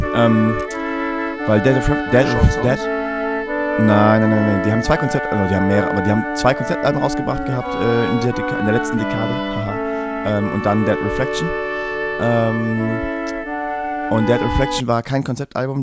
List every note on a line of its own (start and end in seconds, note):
0.00 0.68 D4
0.00 0.69 F#4
0.00 7.59 A4
0.00 0.66 D5
0.66 1.37 C#4
0.66 1.37 E4
0.66 1.35 E5
1.36 2.75 D4
1.36 2.05 D4
1.36 2.74 F#5
2.05 2.74 D3
2.75 3.44 A3
2.75 3.45 C#4
2.75 3.44 E5
3.45 4.14 B3
3.45 4.14 D4
3.45 4.15 D5
4.14 4.82 C#4
4.14 4.83 E4
4.14 4.82 E5
4.82 5.51 D4
4.82 7.57 D4
4.82 6.54 F#5
5.51 6.20 D3
6.21 7.25 D4
6.54 6.89 E5
6.91 8.95 F#5
7.26 7.60 C#4
7.57 7.93 B3
7.57 8.26 C#4
7.57 8.27 C#5
7.93 8.28 A#3
8.27 8.62 B3
8.27 9.65 D4
8.27 8.96 F#4
8.62 8.97 A3
8.95 9.66 G3
8.95 9.65 B4
8.95 10.33 E5
9.65 10.33 A3
9.65 10.34 C#4
9.65 14.13 A4
10.33 12.74 D3
10.33 12.74 F#4
10.33 12.75 D5
12.74 13.43 C#4
12.74 13.43 E4
12.74 13.44 E5
13.43 14.12 D4
13.43 14.80 D4
13.43 14.13 F#5
14.12 14.80 B3
14.12 14.80 B4
14.12 14.80 G#5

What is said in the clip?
Ähm, weil Dead of Dead, of, Dead Nein, nein, nein, nein. Die haben zwei Konzeptalben, also die haben mehrere, aber die haben zwei Konzeptalben rausgebracht gehabt äh, in, der in der letzten Dekade. Haha. Ähm, und dann Dead Reflection. Ähm, und Dead Reflection war kein Konzeptalbum.